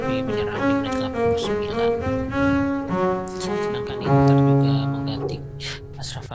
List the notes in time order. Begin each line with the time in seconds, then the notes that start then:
0.00 C4
0.27 G#3
0.57 C#4
0.84 C4
1.13 A#3
1.45 G#3
1.72 A#3
2.00 C4
2.30 C#4
2.89 F#3
3.47 G#3
4.05 C#3